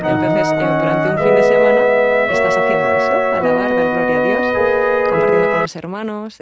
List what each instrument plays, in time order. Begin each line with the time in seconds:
0.00 tuba D#3, trombone D#4, horn D#5, trumpet F#5
0.59 trombone C#4
1.16 tuba G#3, trombone B3, trumpet E5
2.28 tuba A#3, trombone F#4, horn C#5
3.39 tuba B3, horn B4, trumpet D#5
4.54 tuba A#3, trombone G#4
5.12 tuba G#3, trumpet E5